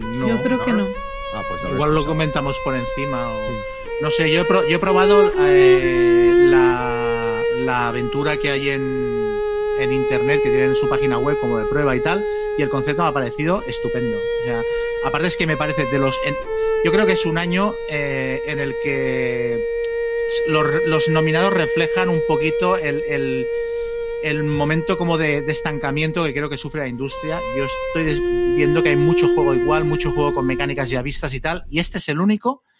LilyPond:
\new Staff \with { instrumentName = "viola" } { \time 4/4 \tempo 4 = 62 b'4 cis''4 c''2 | ais'4 gis'8 fis'8 f'4 ais'4 | gis'1~ | gis'2 ais'2 |
c''4 a'4 ais'2~ | ais'1~ | ais'1 | c''4 f'2. | }